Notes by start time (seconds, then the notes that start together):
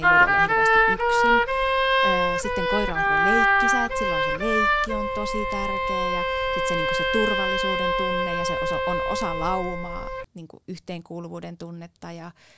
0.02 F4
0.26 G4
0.48 A4
0.98 A#4
1.47 C5
2.43 B4
2.94 G4
3.89 C5
4.39 D5
4.88 C5